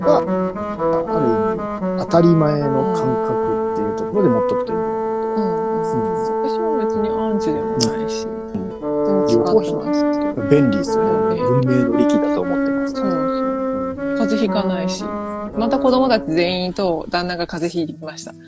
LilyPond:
\new Staff \with { instrumentName = "bassoon" } { \time 4/4 \tempo 4 = 116 e8 fis8 gis8 e8 a4 gis8 fis8 | gis4 a2. | b4 a2.~ | a1~ |
a4 d2 d'4 | cis'4 a4 b8 cis'8 d'4 | cis'4 c'2 cis'4 | fis4 gis4 cis2 | }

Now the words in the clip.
が、ある意味当たり前の感覚っていうところで持っとくといいんじゃないかなとう思ん。うん。うん私も別にアンチでもないし、うん普通に使ってますけどう。。便利ですよね。文明の利器だと思ってます。そうそう。うん風邪ひかないし。また子供たち全員と旦那が風邪ひいてきました。